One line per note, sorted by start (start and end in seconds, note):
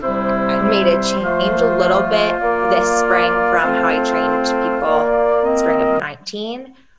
0.00 1.19 C3
0.00 1.22 G3
0.00 1.20 E4
0.00 2.40 C5
1.19 2.39 F3
1.19 2.38 A3
1.19 6.00 F4
2.38 3.58 A#3
2.38 3.60 A#3
2.38 3.60 D5
3.62 4.82 A3
3.62 4.83 C4
3.62 4.82 C5
4.82 6.00 A#3
4.82 5.42 A#3
4.82 5.44 D5
5.42 6.00 C4
5.42 6.00 D#5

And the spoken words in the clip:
made a change a little bit this spring from how i trained people spring of 19